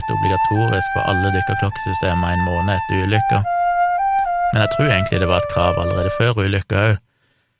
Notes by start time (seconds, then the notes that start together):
0.00 A5
0.55 G5
1.70 A5
3.12 G5
3.43 F5
3.97 G5
4.25 F5
4.54 E5
5.11 D5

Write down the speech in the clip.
dette obligatorisk for alle dykkerklokkesystemer en måned etter ulykka. Men jeg tror egentlig det var et krav allerede før ulykka òg,